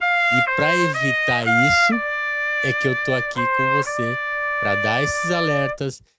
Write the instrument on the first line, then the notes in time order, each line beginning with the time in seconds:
trumpet
0.00 F5
0.47 C5
0.93 D#5
1.45 F5
1.91 D5
3.36 C5
3.85 D5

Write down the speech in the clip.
E para evitar isso, é que eu tô aqui com você para dar esses alertas,